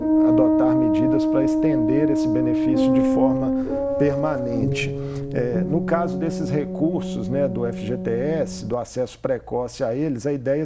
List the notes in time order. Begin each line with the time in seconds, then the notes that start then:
0.00 D#4
2.73 C4
3.68 C#4
4.61 C#3
5.52 F#3